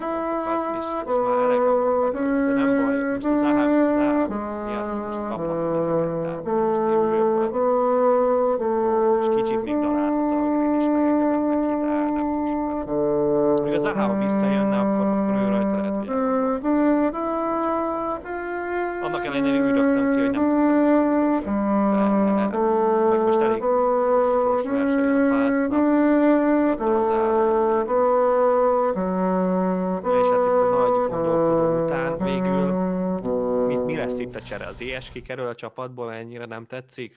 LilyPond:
\new Staff \with { instrumentName = "bassoon" } { \time 4/4 \tempo 4 = 56 e'4 b4 cis'4 d'4 | gis4 e4 a4 b4 | a4 d'2. | d4 g2 c'8 d'8 |
e'4 f'4 cis'4 d'4 | g4 a4 b4 cis'4 | d'4 a4 b4 fis4 | b4 e4 fis4 b,4 | }